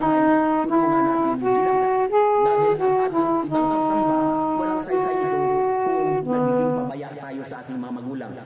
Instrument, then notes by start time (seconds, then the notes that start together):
saxophone
0.00 D#4
0.67 E4
1.40 F#4
2.08 G#4
2.76 F#4
3.09 E4
3.46 D#4
4.85 F#4
6.22 B3